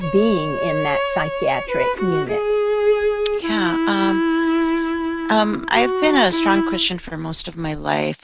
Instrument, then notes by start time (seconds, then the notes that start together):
violin
0.00 C#5
1.68 B4
1.98 F#4
2.28 G#4
3.42 E4
5.73 F#4
6.31 E4